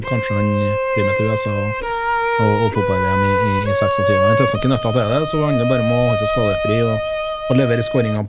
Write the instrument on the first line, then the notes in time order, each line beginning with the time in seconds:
violin
0.03 C5
1.81 A#4
2.74 B4
3.65 C#5
4.55 D#5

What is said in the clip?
kanskje han blir med til USA og, og, og fotball-VM i, i, i 26. Han er tøff nok i nøtta til det, så det handler bare om å holde seg skadefri og, og levere skåringer